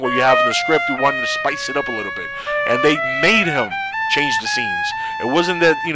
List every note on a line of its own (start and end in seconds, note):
0.03 0.27 C#5
0.27 0.50 D#5
0.50 0.97 F5
0.97 1.46 D#5
1.46 2.45 C#5
2.45 2.94 D5
2.94 3.43 E5
3.43 3.68 F#5
3.70 3.92 G5
3.92 4.41 A5
4.44 4.91 G#5
4.91 5.89 A5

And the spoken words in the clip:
what you have in the script. We wanted to spice it up a little bit," and they made him change the scenes. It wasn't that you